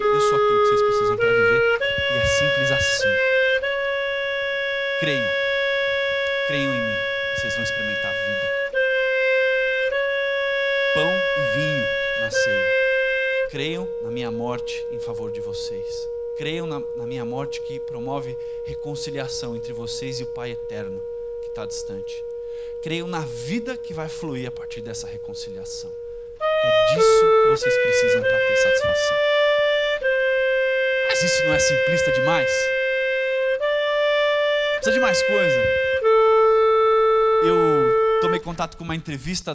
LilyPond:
\new Staff \with { instrumentName = "clarinet" } { \time 4/4 \tempo 4 = 50 gis'4 ais'8 cis''4 c''8 cis''4~ | cis''2.~ cis''16 c''8.~ | c''16 cis''2 c''4 ais'8.~ | ais'1~ |
ais'1~ | ais'2 dis''8 a'8 b'8 c''8 | d''4 c''2. | d''4 c''4 a'2 | }